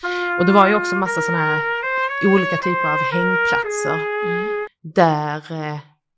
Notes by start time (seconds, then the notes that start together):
0.03 F4
1.05 A#4
1.83 C5
2.08 C#5
2.62 C5
3.11 A#4
3.64 G#4